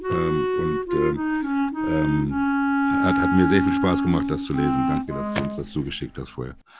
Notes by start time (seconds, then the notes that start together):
0.00 F#4
0.86 F4
1.14 D#4
1.42 C#4
1.71 D#4
2.26 C#4
4.50 C4
5.04 G#3